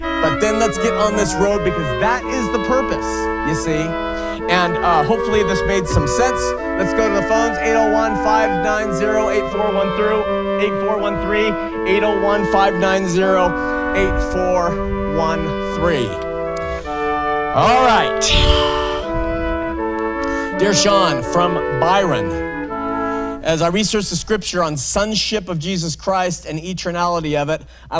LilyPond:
<<
  \new Staff \with { instrumentName = "flute" } { \time 4/4 \tempo 4 = 82 e''4 dis''8 e''16 fis''16 dis''4 cis''4~ | cis''4 e''4 cis''2 | d''4 e''4 fis''4 g''4 | e''4 d''2 e''4 |
cis''2 d''2~ | d''2 e''4 fis''4 | e''4 d''4 e''4 cis''4 | d''4 cis''8 b'4. a'4 | }
  \new Staff \with { instrumentName = "oboe" } { \time 4/4 dis''8 cis''4 c''16 ais'16 c''4 cis''4 | a'4 b'4 a'4 cis''4 | b'4 a'2 b'4 | c''2. b'4 |
a'2 fis'2 | b'2~ b'8 cis''8 d''4 | cis''4 a'4 b'4 a'4~ | a'8 gis'8 a'4. gis'8 e'4 | }
  \new Staff \with { instrumentName = "clarinet" } { \time 4/4 e'8 gis'8 a'8 dis'8 gis'8 fis'8 e'4~ | e'2~ e'8 fis'8 g'4 | fis'4 e'4 d'2 | g'4 a'4 g'4 e'4~ |
e'2 d'2 | g'2. a'4~ | a'8 g'8 fis'4 e'2 | d'8 e'8 fis'4 e'8. d'16 cis'4 | }
  \new Staff \with { instrumentName = "bassoon" } { \time 4/4 cis'4 fis4 gis4 a4~ | a4 gis4 a4 ais4 | b4 cis'4 d'4 b4 | c'4 fis4 g4 gis4 |
a2 b2 | g2 e4 d4 | a4 d4 gis4 a8 cis'8 | fis8 e8 d4 e4 a,4 | }
>>